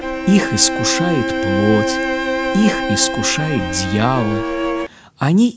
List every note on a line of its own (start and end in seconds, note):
0.00 4.12 C4
0.00 3.38 E4
0.00 4.13 C5
0.00 4.87 G5
3.38 4.12 D#4
4.12 4.87 A#3
4.12 4.87 E4
4.12 4.87 C#5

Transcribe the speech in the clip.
их искушает плоть, их искушает дьявол. Они